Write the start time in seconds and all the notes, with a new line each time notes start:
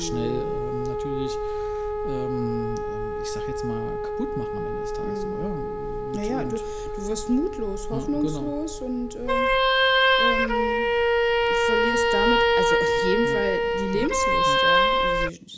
0.00 G#4
9.27 C5
10.48 A#4
14.09 C5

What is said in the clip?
schnell ähm, natürlich ähm, ähm, ich sag jetzt mal, kaputt machen am Ende des Tages. Mhm. So, ja, naja, du, du wirst mutlos, hoffnungslos ja, genau. und äh, ähm, verlierst damit, also in jedem ja. Fall die Lebenslust, ja. ja. Also die,